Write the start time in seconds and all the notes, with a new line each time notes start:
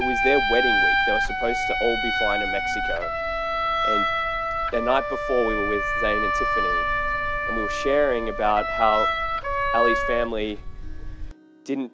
0.00 G5
1.28 F#5
3.00 E5
4.72 D5
8.55 E5
9.42 C#5